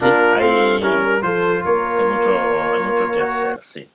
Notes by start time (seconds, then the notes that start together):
0.00 A#3 D4 F4 A#4
0.39 A3 C4 F5
0.81 G3 C#4 E4 A#4
1.02 A#4
1.22 F3 F4 A4 C5
1.64 A#3 A#4 C#5
3.18 F#4